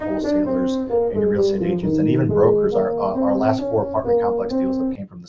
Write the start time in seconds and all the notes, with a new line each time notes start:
0.00 D#4
0.24 D4
0.45 C4
0.89 A#3
1.14 G#3
1.35 G3
1.60 F3
1.83 D#3
2.29 G#3
2.72 A#3
3.14 C4
3.58 C#4
4.05 A#3
4.49 C4